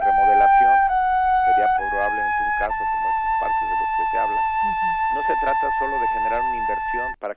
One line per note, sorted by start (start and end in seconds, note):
0.00 0.88 G5
0.88 1.77 F#5
1.77 2.67 G#5
2.68 7.14 A5